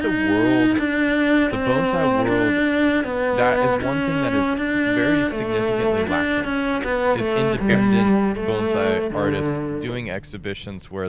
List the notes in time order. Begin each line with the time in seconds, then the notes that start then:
0.00 D#4
0.78 D4
1.50 C4
2.28 D4
3.04 B3
3.82 C#4
4.57 D4
5.31 A3
6.07 D4
6.44 C#4
6.84 B3
7.18 A3
7.60 G3
8.35 A3
9.10 D3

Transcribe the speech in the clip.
the world, the bonsai world, that is one thing that is very significantly lacking is independent yeah. bonsai artists doing exhibitions where